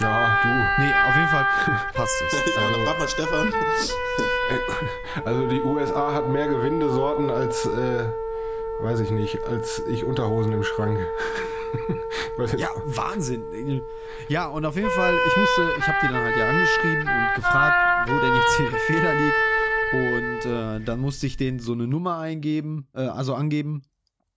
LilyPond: \new Staff \with { instrumentName = "oboe" } { \time 4/4 \tempo 4 = 93 g'2. c''4~ | c''4 b'8 a'8 b'2 | a'1~ | a'1~ |
a'1~ | a'2. b'4~ | b'8 g'8 a'4. g'8 f'4 | ais'4 a'2. | }